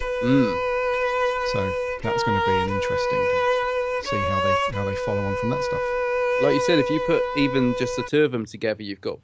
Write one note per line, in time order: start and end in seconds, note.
0.00 1.99 B4
2.03 2.68 A#4
2.68 4.03 B4
4.04 4.72 C#5
4.73 8.09 B4